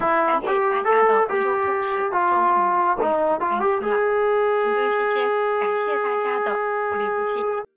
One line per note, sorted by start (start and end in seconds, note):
0.00 0.42 E4
0.46 0.85 G4
0.85 1.27 A4
1.28 2.12 G4
2.12 2.97 F4
3.01 3.40 D#4
3.40 3.60 F4
3.60 3.81 G4
3.82 7.65 G#4